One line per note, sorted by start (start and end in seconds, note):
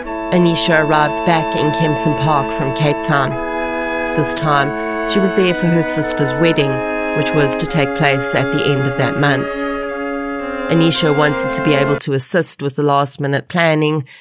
0.00 3.31 A3
0.00 5.45 E4
0.00 3.30 C#5
0.00 3.30 A5
3.30 4.39 B3
3.30 4.39 G#4
3.30 4.39 G#5
4.39 5.48 A3
4.39 5.48 C#5
4.39 6.58 F#5
5.48 6.57 B3
5.48 7.66 D#4
5.48 6.02 B4
6.02 6.56 A4
6.56 7.66 C4
6.56 10.93 G#4
6.56 7.67 G#5
7.66 10.93 C#4
7.66 10.39 C#4
7.66 9.29 F5
9.29 9.84 D#5
9.88 11.98 F5
10.39 10.94 C4
10.94 11.47 A#3
10.94 11.98 C4
10.94 11.98 C5
11.47 11.98 A3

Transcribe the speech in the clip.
Anisha arrived back in Kempton Park from Cape Town. This time, she was there for her sister's wedding, which was to take place at the end of that month. Anisha wanted to be able to assist with the last minute planning